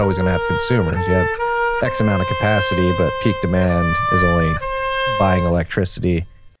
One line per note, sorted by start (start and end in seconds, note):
0.00 0.92 A#4
0.94 1.38 A4
1.38 1.83 A#4
1.83 3.68 C5
3.68 4.60 D5
4.60 5.52 C5